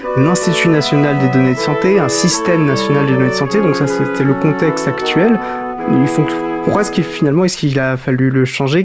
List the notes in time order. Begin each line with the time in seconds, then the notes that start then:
0.00 B3 F#4 B4 D5
0.40 A3
0.74 G#3 B3 E5
1.15 F#3
1.54 E3 E4 A4
1.91 G#4 D5
2.29 A3 A4 C#5
2.70 G3
3.07 F#3 F#4 D5
3.44 F3 C#4 G#4 C#5
3.88 B4
4.23 F#3 F#4 A4
4.63 E3
4.98 D#3 B3
5.35 B2
5.76 E3 E4 G#4